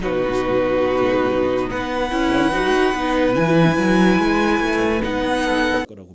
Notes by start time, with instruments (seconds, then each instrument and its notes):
0.00 cello B2, viola D#4, violin F#4 B4
1.70 cello B3, violin B4 F#5
2.11 cello C#4, viola E4
2.52 cello D#4, viola F#4
2.94 cello B3, viola D#4
3.33 cello E3, viola E4, violin G#5
3.77 cello F#3
4.18 cello G#3
4.60 cello A3
5.00 cello B3, viola D#4, violin F#5
5.44 violin A4